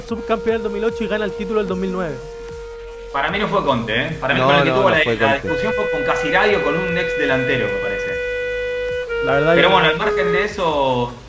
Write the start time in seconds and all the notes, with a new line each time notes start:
0.00 A#4
5.45 B4
9.07 A#4
10.00 G#4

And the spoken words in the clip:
subcampeón el 2008 y gana el título el 2009. Para mí no fue Conte, ¿eh? Para mí No, con el que no, tuvo no la, fue la Conte. discusión fue con Casiraghi o con un ex delantero, me parece. La verdad Pero bueno, al margen de eso,